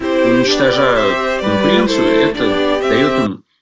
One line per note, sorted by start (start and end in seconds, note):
0.00 0.47 C4
0.00 0.45 E4
0.00 0.95 G4
0.00 0.48 C5
0.45 0.94 B3
0.45 0.68 D4
0.45 0.95 D5
0.71 1.63 G4
0.95 1.41 C4
0.95 1.42 C5
0.95 1.38 E5
1.38 1.87 G3
1.38 1.88 B4
1.38 1.85 D5
1.63 1.86 F4
1.86 2.34 A3
1.86 2.32 E4
1.86 2.35 A4
1.86 2.33 C5
2.32 2.81 B3
2.32 2.79 D4
2.32 3.27 G4
2.32 2.81 D5
2.80 3.27 C4
2.80 3.27 E5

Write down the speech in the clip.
уничтожают конкуренцию, это дает им